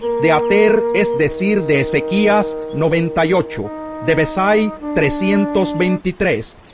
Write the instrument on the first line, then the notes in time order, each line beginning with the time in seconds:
bassoon
0.00 A#3
1.23 D#3
3.62 D#4
4.79 D4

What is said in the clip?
de Ater, es decir, de Ezequías 98, de Besai 323,